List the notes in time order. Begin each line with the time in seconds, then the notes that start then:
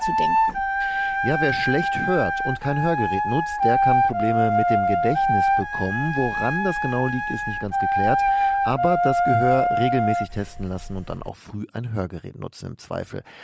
0.00 A5
0.53 G5
2.61 G#5
3.59 G5
4.11 F5
5.14 G5
5.61 G#5
7.70 G5
8.75 F5